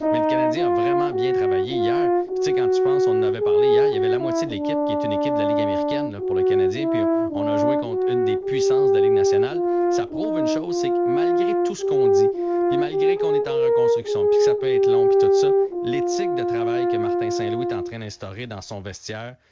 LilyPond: \new Staff \with { instrumentName = "horn" } { \time 4/4 \tempo 4 = 107 dis'4 f'4 fis'4 f'4 | fis'2 gis'4 fis'8 e'8 | d'2. fis'4 | e'4 d'4 fis'4 g'4~ |
g'4 f'4 dis'4 f'4~ | f'4 g'4 f'4 g'8 gis'8 | ais'4 gis'4 g'2 | f'1 | }